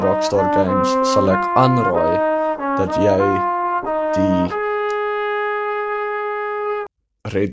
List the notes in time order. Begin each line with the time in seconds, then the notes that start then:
0.00 D#4
0.35 D4
0.66 C4
1.29 F4
1.94 D#4
2.58 C#4
2.87 D#4
3.19 F4
3.85 D#4
4.50 G#4